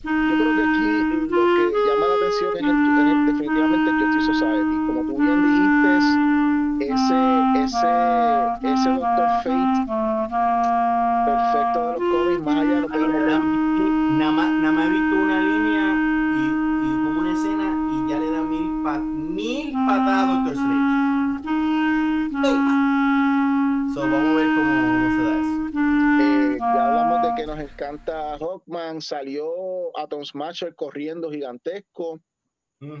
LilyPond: \new Staff \with { instrumentName = "clarinet" } { \time 4/4 \tempo 4 = 70 dis'4. f'8 gis'4 d'4 | dis'2 d'2 | c'4 ais4 c'8 ais8 c'8 a8 | ais2 f'8 d'8 dis'4~ |
dis'1~ | dis'2. c'4 | cis'4 dis'4 cis'2 | dis'2 d'4 ais4 | }